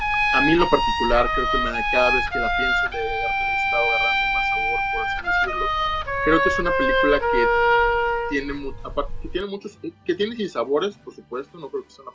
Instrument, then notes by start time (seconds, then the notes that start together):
oboe
0.00 G#5
0.58 A#5
1.15 D#5
1.73 G#5
2.31 F5
2.91 G5
5.23 F5
5.47 D#5
6.06 C#5
6.63 C5
7.20 A#4